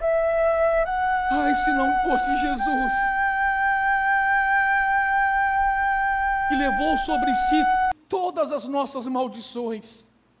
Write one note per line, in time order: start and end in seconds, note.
0.00 0.85 E5
0.85 2.56 F#5
2.58 7.07 G5
7.07 7.92 F#5